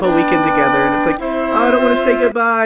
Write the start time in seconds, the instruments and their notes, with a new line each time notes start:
0.00 bassoon B3, clarinet D4, oboe D5, flute G5
1.17 bassoon C4, clarinet E4, oboe C5, flute E5
1.76 clarinet F4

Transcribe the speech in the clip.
whole weekend together, and it's like, oh, I don't want to say goodbye.